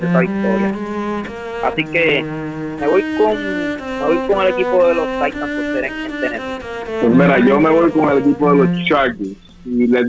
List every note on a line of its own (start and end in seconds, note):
0.00 0.25 F3
0.25 0.74 G3
0.74 1.25 G#3
1.27 1.77 A#3
1.77 2.78 D#3
2.78 3.29 D#4
3.32 3.79 D4
3.79 4.29 C4
4.33 4.81 B3
4.81 5.31 C4
5.33 5.83 D4
5.87 6.09 D#4
6.09 6.35 D4
6.37 6.61 C4
6.61 6.86 A#3
6.86 7.10 A3
7.10 7.34 F3
7.34 7.59 G3
7.63 7.88 A3
7.88 8.39 A#3
8.42 8.92 F3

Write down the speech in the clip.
de esa victoria. Así que me voy con me voy con el equipo de los Titans por ser en, en Tennessee. Pues mira, yo me voy con el equipo de los Chargers y les